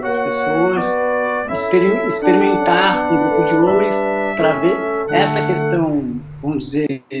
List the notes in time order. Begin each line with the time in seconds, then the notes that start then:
0.00 A#3 F#4 C#5 F#5
0.75 B3 B4 D5
1.48 C#4 E4 A4 E5
2.21 D4 F#5
2.57 C#4
2.89 B3 B4
3.30 A3
3.66 G3 E5
4.36 A3 C#4 A4
5.07 D3 A3 F#5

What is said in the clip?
outras pessoas, exper experimentar um grupo de homens para ver essa questão, vamos dizer,